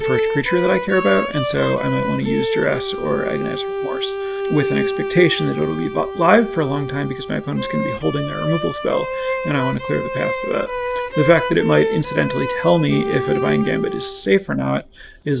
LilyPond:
\new Staff \with { instrumentName = "violin" } { \time 4/4 \tempo 4 = 135 a'4 b'4 cis''4 d''8 c''8 | b'4 a'4 g'2~ | g'1~ | g'1~ |
g'4 c''4 d''2 | c''4. b'8 c''2 | b'4 c''8 b'8 a'4 b'4~ | b'4 g'2. | }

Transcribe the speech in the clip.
first creature that I care about, and so I might want to use Duress or Agonizing Remorse with an expectation that it'll be live for a long time because my opponent's going to be holding their removal spell, and I want to clear the path to it. The fact that it might incidentally tell me if a Divine Gambit is safe or not is